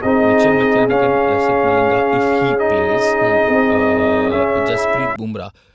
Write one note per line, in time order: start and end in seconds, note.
0.00 0.88 C4
0.00 0.89 D#4
0.00 5.14 G#4
0.00 0.87 D#5
0.88 3.45 C#4
0.88 2.59 C#4
0.88 2.59 F5
2.59 4.30 D#4
2.59 4.30 D#5
3.48 4.30 C4
4.30 5.16 C#4
4.30 4.73 C#4
4.30 5.16 E5
4.73 5.16 E4